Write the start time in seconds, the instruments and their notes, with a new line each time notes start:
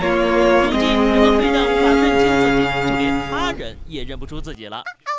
0.00 cello A#3, viola A#3, violin F4 C#5
0.71 cello G#3, viola C4, violin G#4 D#5
1.41 viola C#4, cello C#4, violin F5
2.12 cello C#3